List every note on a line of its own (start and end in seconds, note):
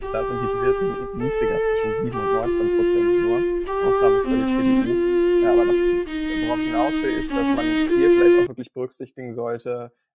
0.02 1.20 G4
1.20 2.10 A4
2.12 2.43 G4
2.43 3.64 F4
3.66 4.24 G4
4.24 4.84 C4
4.84 6.06 F4
6.06 7.27 D#4
7.29 7.57 C#4
7.57 7.87 D#4
7.89 8.47 F4